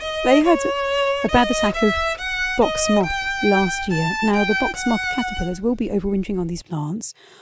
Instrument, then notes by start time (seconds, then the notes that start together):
violin
0.00 D#5
0.43 C#5
1.28 D#5
1.74 E5
2.17 F#5
2.61 D#5
3.03 G5
3.89 A5
4.33 G5
4.74 F#5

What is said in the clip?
they had a bad attack of box moth last year. Now the box moth caterpillars will be overwintering on these plants.